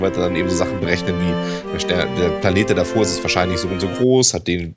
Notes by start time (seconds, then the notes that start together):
0.00 C3 C4 E4 C5
0.81 F3 A4 D5
1.60 G3 A#3 G4
1.67 D#5
2.02 D5
2.43 A3 C4 C5
2.82 F4
3.23 A#3 D5
3.65 C4 D#5